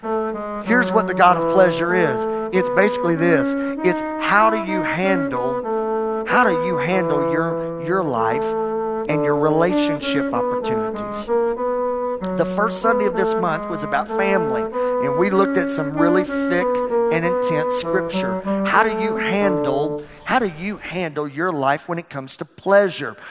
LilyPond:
\new Staff \with { instrumentName = "bassoon" } { \time 4/4 \tempo 4 = 96 a8 gis8 fis4 e4 a4 | b4 cis'4 dis'4 e'8 dis'8 | cis'8 b8 a4 b4 e4~ | e4 a4. d4 d'8 |
cis'8 b8 a8 gis8 ais8 b4 fis8~ | fis8 b8 a8 gis4 a4 b8~ | b8 cis'4 d'8 cis'8 b8 ais8 b8~ | b8 e8 fis8 g8 a4 d4 | }